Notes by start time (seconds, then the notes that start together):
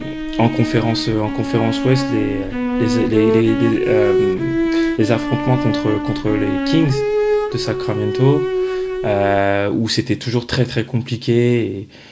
0.00 D#4
1.24 C#4
2.51 B3
3.11 A3
3.45 C#4
3.73 F#4
4.38 E4
4.99 D4
6.26 C#4
6.89 G#4
7.50 F#4